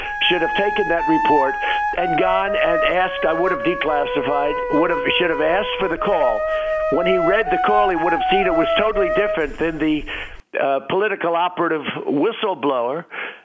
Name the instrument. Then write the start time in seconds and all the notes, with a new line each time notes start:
flute
0.00 G#5
0.98 A5
1.45 G#5
1.96 F#5
2.18 E5
2.44 D#5
2.94 C#5
3.87 B4
5.96 D#5
6.93 E5
7.43 F#5
7.93 G#5
8.17 F#5
8.42 E5
8.91 D#5